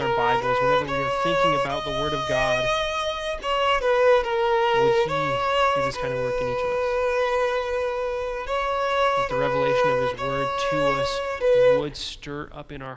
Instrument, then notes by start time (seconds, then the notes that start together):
violin
0.00 A#4
0.41 B4
0.87 C#5
1.69 D#5
3.42 C#5
3.81 B4
4.23 A#4
5.08 C#5
5.94 B4
8.46 C#5
9.29 B4
10.18 C#5
11.40 B4